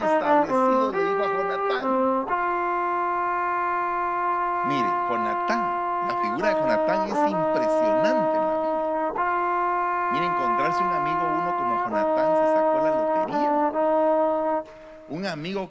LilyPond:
\new Staff \with { instrumentName = "trombone" } { \time 4/4 \tempo 4 = 131 dis'8 d'8 c'4 g'2 | c'4 f'2.~ | f'1~ | f'2 dis'4. d'8 |
dis'1 | f'1~ | f'2 dis'2~ | dis'4 d'4 dis'2 | }